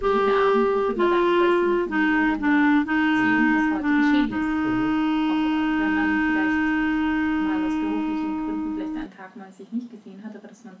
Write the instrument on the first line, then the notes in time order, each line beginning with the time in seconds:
clarinet
0.01 G4
0.96 F4
1.89 D#4
2.39 D4
2.85 D#4
3.80 D4
4.28 D#4